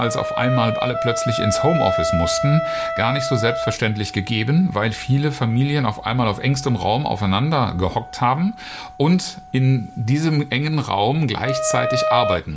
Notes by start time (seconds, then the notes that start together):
0.00 D#5
0.92 E5
3.75 F#5
11.43 D#5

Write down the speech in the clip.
als auf einmal alle plötzlich ins Homeoffice mussten, gar nicht so selbstverständlich gegeben, weil viele Familien auf einmal auf engstem Raum aufeinander gehockt haben und in diesem engen Raum gleichzeitig arbeiten